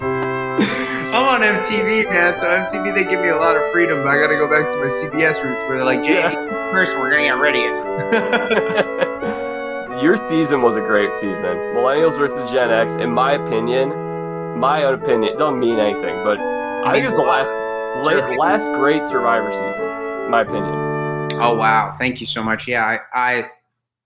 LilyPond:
<<
  \new Staff \with { instrumentName = "trumpet" } { \time 4/4 \tempo 4 = 88 c''4 e''4 fis''4 g''4 | fis''4 e''4 d''4. e''8~ | e''8 fis''4 e''4 d''4 e''8~ | e''4. fis''4 dis''4.~ |
dis''2~ dis''8 e''4.~ | e''2. fis''4 | gis''4 a''2 fis''4 | e''2 d''2 | }
  \new Staff \with { instrumentName = "horn" } { \time 4/4 g'4 c''2 d''8 e''8~ | e''8 d''4 cis''4 b'4 a'8~ | a'2 g'8 fis'4 b'8~ | b'8 a'8 b'8 cis''4 b'4.~ |
b'1~ | b'2 cis''8 b'8 a'4 | b'4 cis''2 a'4 | b'4 a'8 g'8 fis'2 | }
  \new Staff \with { instrumentName = "trombone" } { \time 4/4 e'4 g'4 a'4 g'8 e'8 | fis'16 g'16 a'4 g'8 fis'4 g'8 fis'8 | e'8 d'4 cis'4 d'4.~ | d'8 cis'2 fis'4.~ |
fis'8 gis'4 a'8 fis'8 gis'4.~ | gis'2 a'8 g'8 fis'8 e'8 | d'4 e'2 d'4~ | d'4 cis'4 a2 | }
  \new Staff \with { instrumentName = "tuba" } { \time 4/4 c4 c'4 b8 a8 b8 cis'8 | d'4 a4 b4. cis'8~ | cis'8 d'4 a4 b8 a8 g8~ | g8 a4 ais4 b4 a8~ |
a8 gis4 b4 e4.~ | e2 a4 d'8 cis'8 | b4 a2 d'4 | g4 a4 d2 | }
>>